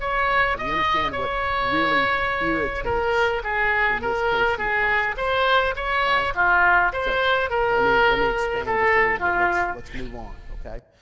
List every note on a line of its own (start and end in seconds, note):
0.00 0.58 C#5
0.58 1.12 D#5
1.12 2.84 C#5
2.84 3.42 A#4
3.43 4.01 G#4
4.01 4.57 A#4
4.57 5.15 G#4
5.17 5.75 C5
5.75 6.33 C#5
6.34 6.92 F4
6.92 7.49 C5
7.49 8.65 A#4
8.65 9.19 A4
9.19 9.77 F4